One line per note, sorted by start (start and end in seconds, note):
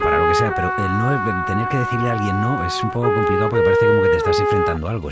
0.00 0.49 G#4
0.49 2.99 F#4
3.02 3.52 G#4
3.53 4.24 A#4
4.24 4.74 G#4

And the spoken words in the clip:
Para lo que sea, pero el no tener que decirle a alguien no es un poco complicado porque parece como que te estás enfrentando a algo.